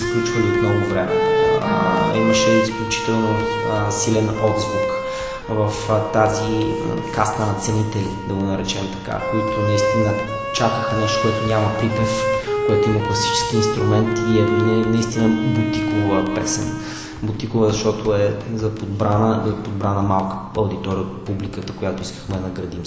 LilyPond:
\new Staff \with { instrumentName = "violin" } { \time 4/4 \tempo 4 = 111 f'2 a'4 ais'4 | c''4 ais'2. | c''2 ais'2~ | ais'1~ |
ais'4 c''2 cis''4~ | cis''2 c''4 gis'4 | ais'4 gis'8 fis'8 f'2 | dis'1 | }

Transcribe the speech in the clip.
включвали от много време. А, имаше изключително а, силен отзвук в тази каста на ценители, да го наречем така, които наистина чакаха нещо, което няма припев, което има класически инструмент и е наистина бутикова песен. Бутикова, защото е за подбрана, за подбрана малка аудитория от публиката, която искахме да наградим